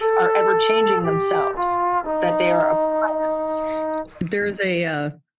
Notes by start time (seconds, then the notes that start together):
0.00 A4
1.04 G4
1.56 F4
2.04 D#4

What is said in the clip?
are ever changing themselves, that they are a presence. There's a, uh,